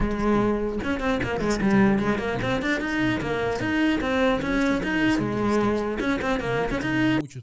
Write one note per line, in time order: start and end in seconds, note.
0.00 0.79 G#3
0.83 1.00 C#4
1.00 1.20 C4
1.23 1.40 A#3
1.40 1.60 G#3
1.61 1.99 G3
1.99 2.18 G#3
2.18 2.38 A#3
2.42 2.61 C4
2.61 2.80 D4
2.80 3.20 D#4
3.21 3.60 A#3
3.60 4.00 D#4
4.01 4.41 C4
4.41 4.81 C#4
4.83 5.18 D#4
5.18 5.98 G#3
5.99 6.19 C#4
6.21 6.40 C4
6.40 6.70 A#3
6.71 6.81 C#4
6.81 7.21 D#4